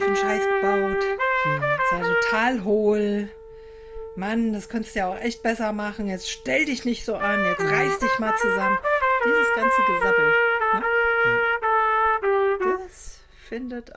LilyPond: \new Staff \with { instrumentName = "trumpet" } { \time 4/4 \tempo 4 = 150 g'2. c''4 | d''8 c''8 ais'4 a'2~ | a'1~ | a'1~ |
a'2 d''4 g'4 | c''8 a'8 ais'8 c''8 d''8 c''8 ais'4 | c''4 ais'4. a'8 ais'4~ | ais'4 a'4. g'4 fis'8 | }